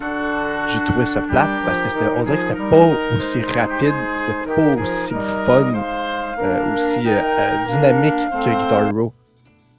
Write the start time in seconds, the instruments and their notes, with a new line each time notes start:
0.00 bassoon D3, clarinet D4, oboe F#4, flute A4
1.27 bassoon G3, oboe G4, flute A#4
1.62 bassoon F3
1.89 bassoon D#3, clarinet D#4
2.25 bassoon F3, oboe G#4
2.53 bassoon G3, oboe A#4
2.87 bassoon D#3
3.17 bassoon G#3, flute C5
3.51 oboe G#4
3.69 oboe G4
3.83 oboe G#4
4.45 bassoon D#3, oboe G4, flute A#4
4.76 bassoon F3, oboe G#4
5.09 bassoon G3, oboe A#4, flute D#5
5.72 bassoon G#3, oboe C5, flute F5
6.35 bassoon A#3, clarinet D4, oboe A#4
7.02 bassoon D#3, clarinet D#4, flute G5
7.62 bassoon A#3, clarinet D4, flute F5
8.30 bassoon A3, clarinet C4, oboe C5